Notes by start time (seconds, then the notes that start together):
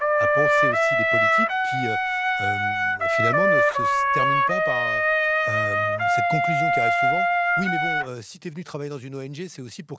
0.00 D5
0.72 E5
1.49 F#5
3.00 E5
3.33 D5
3.74 C#5
4.48 D#5
5.98 F5
7.65 F#5